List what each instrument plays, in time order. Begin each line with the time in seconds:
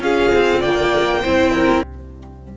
0.00 cello C#4, viola F4, violin G#4 F5
0.34 cello C4
0.59 cello A#3, violin D5 G5
1.21 cello C4, viola E4, violin C5
1.53 violin A#4